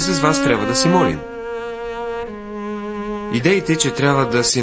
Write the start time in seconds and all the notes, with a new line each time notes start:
0.00 C#4
0.56 C4
1.13 A#3
2.26 G#3
3.41 A#3